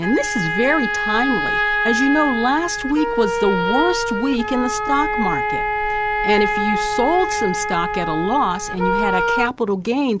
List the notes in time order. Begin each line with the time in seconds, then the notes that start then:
0.01 G#4
2.95 A#4
4.38 G#4
8.78 A#4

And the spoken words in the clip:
And this is very timely. As you know, last week was the worst week in the stock market. And if you sold some stock at a loss and you had a capital gain,